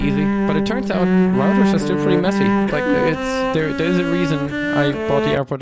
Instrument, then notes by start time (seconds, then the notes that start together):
cello
0.00 G3
0.92 F#3
1.34 G3
1.79 D3
2.23 G3
2.71 B3
3.13 C4
3.59 C#4
4.49 D4
4.93 A3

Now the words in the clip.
easy, but it turns out routers are still pretty messy. Like hmm. it's there there's a reason I bought the AirPort